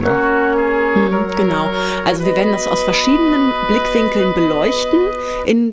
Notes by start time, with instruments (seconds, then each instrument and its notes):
0.00 bassoon A#3, clarinet C#4, oboe F#4, flute C#5
0.56 oboe G#4
1.10 bassoon F#3, clarinet F#4, oboe A#4
2.18 bassoon B3, oboe B4, flute D#5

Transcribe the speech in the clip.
Ne? Mhm, genau. Also wir werden das aus verschiedenen Blickwinkeln beleuchten in